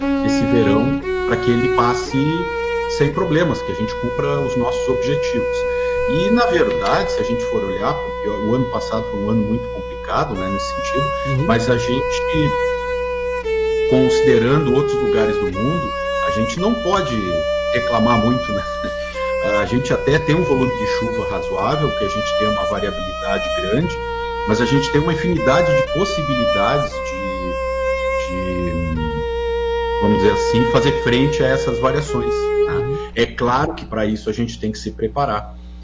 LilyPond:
\new Staff \with { instrumentName = "violin" } { \time 4/4 \tempo 4 = 58 cis'4 fis'4 ais'4 b'4~ | b'1~ | b'2 cis''4 b'4~ | b'4 a'4 gis'4 cis''4 |
d''2~ d''8 c''8 b'4~ | b'4 d''4 dis''4 ais'4~ | ais'8 c''8 d''4 c''2 | ais'2. gis'4 | }